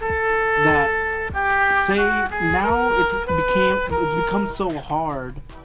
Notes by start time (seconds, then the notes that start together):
0.00 A4
1.33 G4
1.96 F#4
2.30 G#4
2.63 A#4
3.26 B4
3.90 A#4